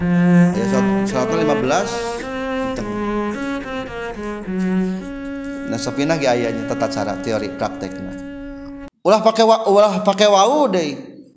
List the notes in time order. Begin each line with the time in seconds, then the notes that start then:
0.00 F3
0.53 G3
1.10 A3
1.64 A#3
2.21 C4
2.79 G#3
3.34 C#4
3.64 C4
3.86 A#3
4.15 G#3
4.46 F#3
5.00 C#4